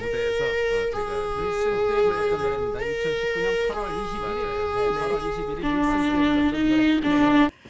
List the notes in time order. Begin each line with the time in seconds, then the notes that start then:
0.00 A#4
0.92 G#4
2.80 A#4
3.72 G#4
5.62 D4
6.53 D#4
7.03 D4